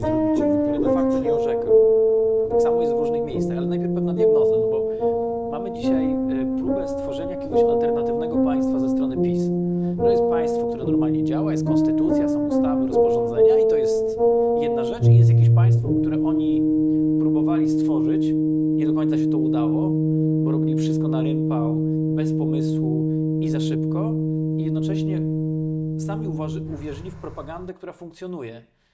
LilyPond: \new Staff \with { instrumentName = "tuba" } { \time 4/4 \tempo 4 = 72 dis'8 d'8 c'8 ais8 a4 ais4 | f4 a4 ais4 c'4 | cis'4 ais4 c'4 f4 | ais4 dis4 dis'8 d'8 c'8 ais8 |
a4 ais4 ais,4 dis4~ | dis1~ | dis1~ | dis1 | }